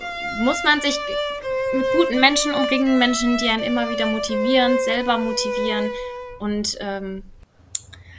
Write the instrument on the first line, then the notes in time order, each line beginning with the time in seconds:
violin
0.00 F5
0.69 D5
1.42 C5
2.12 D5
2.85 E5
3.57 D5
4.28 C5
4.98 B4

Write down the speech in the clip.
muss man sich mit guten Menschen umringen, Menschen, die einen immer wieder motivieren, selber motivieren und ähm,